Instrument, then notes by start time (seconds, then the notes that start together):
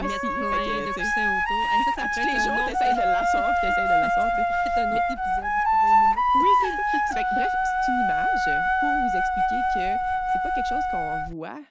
flute
0.01 C#5
0.98 G#5
1.45 A#5
1.96 G#5
2.72 F#5
2.95 F5
5.16 F#5
5.41 G#5
5.65 A5
6.15 B5
6.63 G#5
7.11 F#5